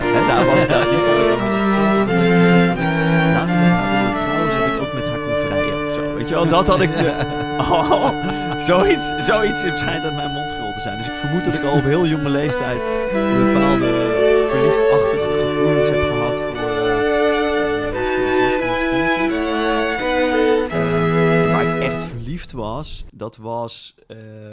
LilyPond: <<
  \new Staff \with { instrumentName = "violin" } { \time 4/4 \tempo 4 = 87 ais'8 c''8 d''4 e''4 f''4 | g''4 f''4 e''4 d''4~ | d''4 fis''2.~ | fis''1~ |
fis''2. e''4 | d''4 cis''4 d''2 | fis''2 a''4 gis''4 | fis''2 e''2 | }
  \new Staff \with { instrumentName = "violin" } { \time 4/4 f'4 ais'2 a'4 | ais'4 a'2.~ | a'1~ | a'1~ |
a'2 b'2 | a'1 | d''2 b'2 | cis''4 b'8 a'8 gis'2 | }
  \new Staff \with { instrumentName = "viola" } { \time 4/4 d'8 dis'8 f'4 g'4 c'4 | cis'4 d'4. cis'8 d'4~ | d'1~ | d'1~ |
d'2. e'4~ | e'8 fis'8 g'8 a'16 g'16 fis'2 | a'2 fis'4 e'4~ | e'4 dis'4 b2 | }
  \new Staff \with { instrumentName = "cello" } { \time 4/4 ais,4 ais8 a8 g4 f4 | e4 f8 g8 a4 d4~ | d1~ | d1 |
d'4. cis'8 b8 a8 g4 | a2 d2 | d'2 dis'4 e'4 | a4 b4 e2 | }
>>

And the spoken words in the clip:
Daar was, daar- die vond ik dan heel interessant. En dat had ik gezegd dat ik later met haar wilde trouwen, zodat ik ook met haar kon vrijen of zo. Weet je wel, dat had ik... De. Oh, zoiets, zoiets schijnt uit mijn mond gerold te zijn. Dus ik vermoed dat ik al op heel jonge leeftijd bepaalde verliefdachtige gevoelens heb gehad voor, eh, eh, voor die zus van dat vriendje. Ehm, en waar ik echt verliefd was, dat was eh,